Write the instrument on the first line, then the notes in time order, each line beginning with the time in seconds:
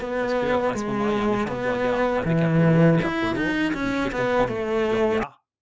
cello
0.00 B3
0.74 G#3
1.47 B3
2.24 E3
3.02 E4
3.35 D#4
3.73 C#4
4.11 B3
4.48 A3